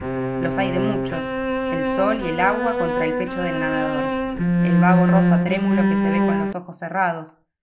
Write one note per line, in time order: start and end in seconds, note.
0.00 1.10 C3
1.11 2.20 C4
2.20 3.27 B3
3.27 4.36 C4
4.38 5.46 F3
5.46 6.53 G3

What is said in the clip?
Los hay de muchos, el sol y el agua contra el pecho del nadador, el vago rosa trémulo que se ve con los ojos cerrados,